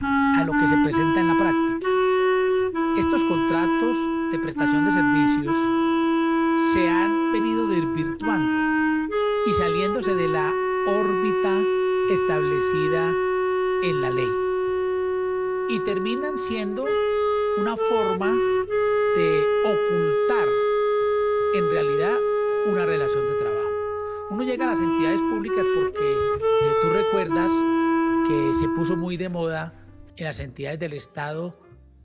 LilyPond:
\new Staff \with { instrumentName = "clarinet" } { \time 4/4 \tempo 4 = 66 cis'8 d'8 e'4 fis'4 e'4~ | e'4 d'4 e'2~ | e'4 dis'4 gis'4 fis'4~ | fis'1~ |
fis'2~ fis'8 gis'4 a'8 | fis'8 gis'2.~ gis'8~ | gis'2. e'4 | fis'8 gis'8 a'4 e'2 | }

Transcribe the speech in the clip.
a lo que se presenta en la práctica. Estos contratos de prestación de servicios se han venido desvirtuando y saliéndose de la órbita establecida en la ley. Y terminan siendo una forma de ocultar en realidad una relación de trabajo. Uno llega a las entidades públicas porque eh, tú recuerdas que se puso muy de moda en las entidades del Estado